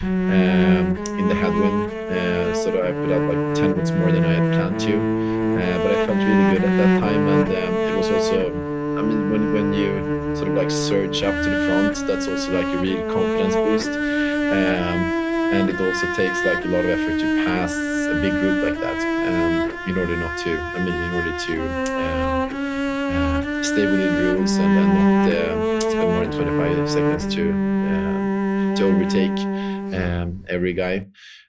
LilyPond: \new Staff \with { instrumentName = "cello" } { \time 4/4 \tempo 4 = 64 fis4 gis4 a4 d4 | e4 a,4 a8 g8 fis8 d8 | a4 d2. | d'8. cis'4 a4 d'4 e'16~ |
e'8. f'4 dis'4 d'4~ d'16 | e'4 f'2 c'4 | cis'4 d'4 g4 a4 | d4 g2. | }